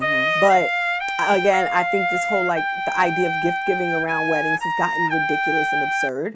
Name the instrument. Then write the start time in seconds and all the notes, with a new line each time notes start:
trumpet
0.00 D#5
0.49 F5
1.00 G5
1.52 F5
2.55 G5
4.07 G#5
4.60 A#5
5.10 G5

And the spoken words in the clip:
Mm-hmm. But again, I think this whole like the idea of gift giving around weddings has gotten ridiculous and absurd.